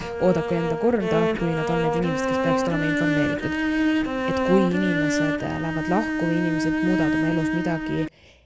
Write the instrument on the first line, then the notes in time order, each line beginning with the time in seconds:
cello
0.00 A#3
1.01 A3
1.38 A#3
2.03 C4
2.70 D4
3.39 D#4
4.05 C4
4.71 D4
5.39 D#4